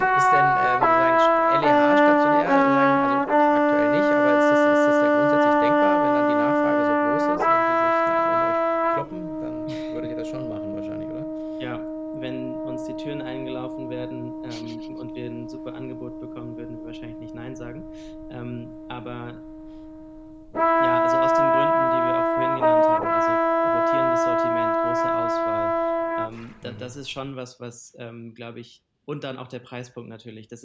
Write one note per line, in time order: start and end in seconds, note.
0.00 0.82 F#4
0.82 1.63 E4
1.63 2.45 D4
2.45 3.28 C#4
3.28 7.39 D4
7.40 9.03 E4
9.03 20.54 D#4
20.55 22.60 E4
22.60 23.01 D#4
23.02 26.31 E4